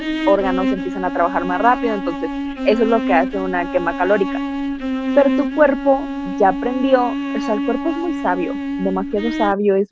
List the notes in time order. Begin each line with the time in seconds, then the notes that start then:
0.00 D#4
0.39 C4
0.76 C#4
2.55 C4
3.31 C#4
4.79 C4
5.50 C#4
9.16 D#4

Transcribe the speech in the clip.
órganos empiezan a trabajar más rápido, entonces eso es lo que hace una quema calórica. Pero tu cuerpo ya aprendió, o sea, el cuerpo es muy sabio, demasiado sabio, es